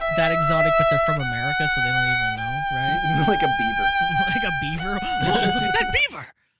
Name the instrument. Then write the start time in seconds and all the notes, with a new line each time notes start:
violin
0.00 E5
1.19 F#5
2.37 G5
4.79 F#5